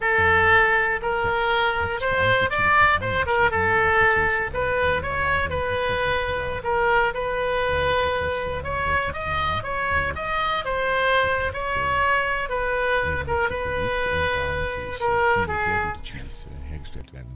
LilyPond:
\new Staff \with { instrumentName = "oboe" } { \time 4/4 \tempo 4 = 120 a'2 ais'2 | c''4 d''4 c''8 ais'8 a'4~ | a'4 b'4 cis''4 b'4~ | b'4~ b'16 ais'4 b'4.~ b'16~ |
b'4~ b'16 cis''4 dis''4 cis''8.~ | cis''16 dis''4 c''4.~ c''16 cis''4~ | cis''4 b'4. ais'8 b'4~ | b'2 ais'4 gis'4 | }